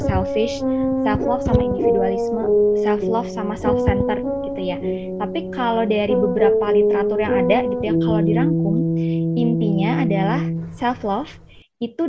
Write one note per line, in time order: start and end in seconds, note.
0.00 0.59 C#4
0.59 1.19 C4
1.21 1.48 C#4
1.48 1.79 B3
1.80 2.41 A#3
2.42 2.99 G#3
2.99 3.60 F#3
3.63 4.23 B3
4.23 4.81 C#4
4.81 6.02 F#3
6.07 6.37 B3
6.37 6.64 A3
6.64 7.24 G#3
7.27 7.85 B3
7.85 10.58 E3